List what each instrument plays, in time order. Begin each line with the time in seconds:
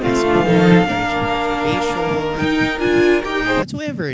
0.00 cello A3, viola C4, violin F4 F5
0.25 viola D4
0.44 cello F3, viola D#4, violin A4
0.84 cello A#3, viola D4, violin A#4
2.36 viola D#4, cello D#4, violin G5
2.79 cello D4, viola F4, violin G#5
3.23 cello D#4, viola G4, violin G5
3.45 viola G#4, violin C5